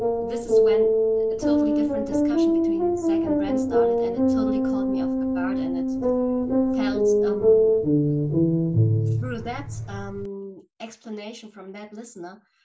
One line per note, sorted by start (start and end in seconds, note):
0.00 0.46 A#3
0.48 1.40 A3
1.41 1.87 D4
1.87 2.10 C#4
2.11 2.33 D4
2.33 2.79 E4
2.79 3.01 F4
3.01 3.25 E4
3.26 3.47 D4
3.47 3.70 C4
3.71 4.16 A#3
4.16 6.00 C4
6.01 6.48 B3
6.49 6.94 C4
6.94 7.40 G#3
7.41 7.83 A3
7.83 8.29 D3
8.32 8.74 E3
8.74 9.20 A2